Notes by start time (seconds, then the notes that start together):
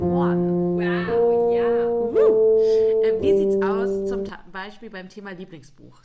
0.00 F3
1.07 A#3
2.12 A3
3.21 G3